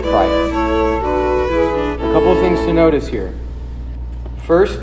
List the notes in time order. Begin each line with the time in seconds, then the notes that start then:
0.00 G#3 E4 B4 D5
0.50 A3 A4 C#5
1.00 D3 F#4 B4
1.48 E3 E4 G#4
1.74 D4
1.97 A2 C#4 E4 A4